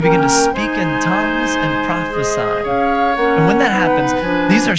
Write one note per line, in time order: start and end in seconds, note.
0.00 0.53 A#3
0.00 0.55 C#4
0.00 0.53 A#4
0.00 0.54 G5
0.53 2.64 G#3
0.53 2.10 D#4
0.53 2.63 C5
0.53 2.12 G#5
2.10 3.15 G#4
2.10 2.64 D#5
2.63 3.16 C#4
2.63 3.68 C#5
2.63 3.15 F5
3.15 3.69 A#3
3.15 3.70 C#4
3.15 4.20 F#5
3.69 4.21 B3
3.69 4.22 D#4
3.69 4.74 B4
4.20 4.74 F3
4.20 4.74 D4
4.20 4.72 G#5